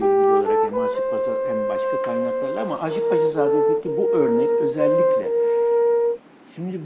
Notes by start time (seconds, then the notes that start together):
0.00 G4
0.44 A4
0.71 B4
0.94 C5
2.86 A#4
3.34 A4
3.84 A#4
4.76 C5
5.21 A#4